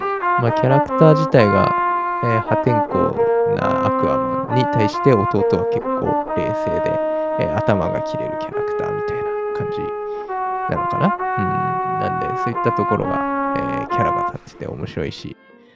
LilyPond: \new Staff \with { instrumentName = "trombone" } { \time 4/4 \tempo 4 = 134 g'8 f'8 dis'8 d'8 c'4 f'4~ | f'4. dis'8 d'8 c'8 ais4 | c'2 d'4 f'4 | ais4 c'8 d'8 dis'2~ |
dis'2. gis'4~ | gis'2. fis'4 | f'4 fis'2. | f'4 cis'2 f'4 | }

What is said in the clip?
まあキャラクター自体が、えー破天荒なアクアマンに対して弟は結構冷静で、えー頭が切れるキャラクターみたいな感じなのかな？うん。なんで、そういったところが、えーキャラが立ってて面白いし、